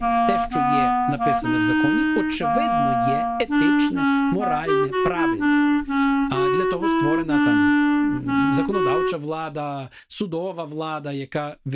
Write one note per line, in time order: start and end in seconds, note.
0.00 0.48 A#3
0.50 1.17 B3
1.17 1.41 A#3
1.42 2.37 D#4
2.40 3.47 A#3
3.47 3.92 D4
3.92 4.36 C#4
4.36 4.60 B3
4.65 4.88 G4
4.89 5.13 F#4
5.13 5.36 E4
5.36 5.84 D4
5.85 6.31 C#4
6.31 6.78 F#4
6.78 7.25 E4
7.26 8.21 D4
8.23 8.69 C#4
8.69 9.14 F#4